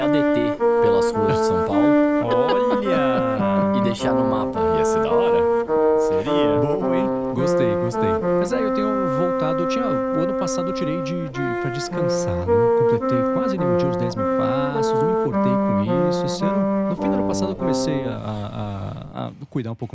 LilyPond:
\new Staff \with { instrumentName = "bassoon" } { \time 4/4 \tempo 4 = 106 d'4 ais4 a4 d'4 | b4 c'4 g4 c4 | a4 ais4 dis4 d4 | c4 f4 a8 f8 c'4~ |
c'1 | f'4 f4 ais4 c'4 | f4 c'4 a4 g4 | f4 g4 g,4 c4 | }